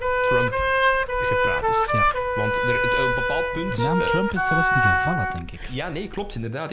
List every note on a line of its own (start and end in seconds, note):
0.00 0.51 B4
0.51 1.06 C5
1.08 1.62 B4
1.62 1.87 A4
1.87 2.14 D5
2.14 3.77 B4
3.77 4.32 A#4
4.35 5.44 F#4